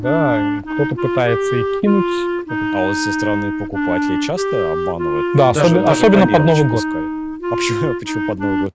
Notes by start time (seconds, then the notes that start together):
0.00 D4
0.63 D#4
0.94 F4
1.23 G4
1.82 F4
2.45 D#4
3.70 D4
4.34 G4
4.95 F4
5.55 D#4
7.39 F4
8.03 D#4
8.36 D4